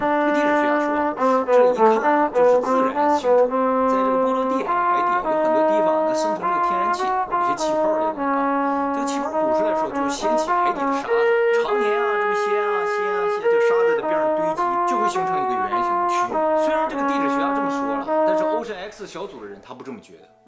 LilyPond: \new Staff \with { instrumentName = "trombone" } { \time 4/4 \tempo 4 = 103 d'2 c'8 b8 a8 d'8 | b8 c'8 d'8 b8 c'2 | f'4 dis'2 f'4 | fis'8 f'8 dis'4 cis'2 |
dis'4 cis'8 dis'8 f'8 cis'8 ais'4 | gis'2. ais'4 | dis'4 f'4 fis'4 f'4 | dis'4 cis'2 dis'4 | }